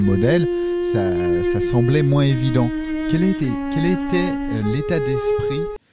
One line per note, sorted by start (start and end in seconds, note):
0.00 2.28 F4
2.28 3.43 D#4
3.45 4.60 C#4
4.61 5.76 G#4